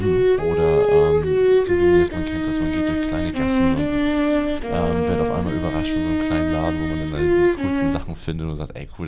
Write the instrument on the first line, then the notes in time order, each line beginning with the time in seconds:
viola
0.00 F#4
0.38 G#4
1.23 F#4
1.66 F4
2.11 D#4
3.33 C4
3.76 D4
4.62 A#3
5.46 D#4
7.16 F4
7.57 C#4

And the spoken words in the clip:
Oder ähm, Souvenirs, man kennt das, man geht durch kleine Gassen und ähm, wird auf einmal überrascht von so einem kleinen Laden, wo man dann die coolsten Sachen findet und sagt, ey cool,